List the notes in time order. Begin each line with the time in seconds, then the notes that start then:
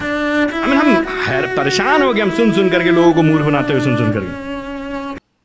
0.00 D4
0.51 E4
1.03 F#4
2.07 E4
3.11 D4
4.13 C#4